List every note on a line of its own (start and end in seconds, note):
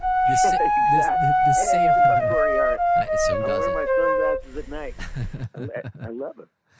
0.00 0.56 F#5
0.56 1.08 G#5
1.08 1.64 F#5
1.64 2.20 F5
2.20 2.75 D#5
2.77 3.04 F5
3.05 3.32 D#5
3.32 3.86 C#5
3.86 4.42 C5